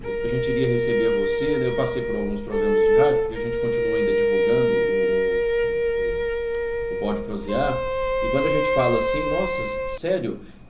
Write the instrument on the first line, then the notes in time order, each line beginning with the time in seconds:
viola
0.03 A#4
2.51 A4
3.34 A#4
7.48 C5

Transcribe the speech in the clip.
a gente iria receber você, né? eu passei por alguns programas de rádio, porque a gente continua ainda divulgando o, o, o Pode Prosear, e quando a gente fala assim, nossa, sério,